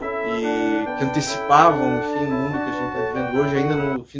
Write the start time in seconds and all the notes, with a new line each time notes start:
0.00 C#4 E4 A4 E5
0.41 D4 F#5
0.84 B3 B4 G5
1.26 C#4 E4 A4
1.67 D4 F#5
2.11 A5
2.28 C#4 E4
2.50 D4 F#4 D5
2.71 B4
2.91 A3 C#5
3.12 B3 D5 G5
3.34 C#4 E4 A4
3.54 D4 F#4 F#5
3.76 C#4 E4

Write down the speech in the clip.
e que antecipavam, enfim, o mundo que a gente está vivendo hoje, ainda no fim